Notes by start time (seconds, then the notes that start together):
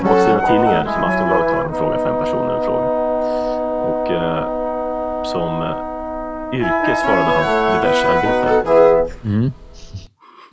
0.00 F#3 C#4 A4 F#5
0.45 B3 D#4 B4
0.64 A3
0.83 G#3 E4 G#5
1.05 F#3
1.26 E3
1.67 B3 D#4 F#5
6.59 E4 G#5
6.81 D#4
7.03 C#4 C#5
7.23 B3
7.41 A3 F#5
7.80 B3 B4
8.23 B2 D#4
8.46 A4
8.63 E3 B3 G#4 E5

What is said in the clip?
baksidan av tidningar som Aftonbladet har, de frågar fem personer en fråga. Och eh, som eh, yrke svarade han diversarbetare. Mm.